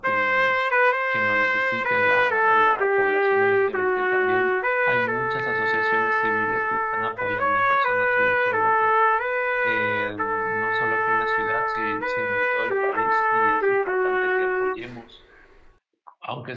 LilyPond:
\new Staff \with { instrumentName = "trumpet" } { \time 4/4 \tempo 4 = 130 c''4. b'8 c''2 | b'4 a'4 g'2 | fis'2 b'4 a'4~ | a'2.~ a'8 b'8 |
cis''4 b'4. a'4. | b'2 a'2~ | a'2 b'4. g'8 | a'4. g'8 fis'2 | }